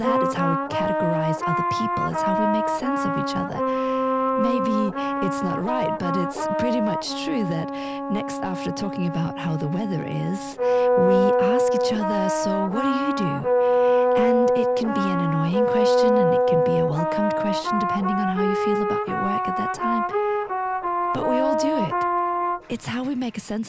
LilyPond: \new Staff \with { instrumentName = "trombone" } { \time 4/4 \tempo 4 = 85 c'8 cis'8 dis'4 f'4 dis'4 | cis'4 c'2 cis'4 | dis'8 cis'8 dis'4 cis'2~ | cis'2. b4~ |
b4 dis'4 cis'4 b4~ | b4 cis'4 b2 | dis'4 f'8 fis'8 gis'4 fis'4 | f'8 gis'8 fis'8 f'8 dis'4 f'4 | }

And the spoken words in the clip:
that, it's how we categorize other people. It's how we make sense of each other maybe it's not right, but it's pretty much true that next after talking about how the weather is, we ask each other, so what do you do? And it can be an annoying question and it can be a welcomed question depending on how you feel about your work at that time. But we all do it. It's how we make a sense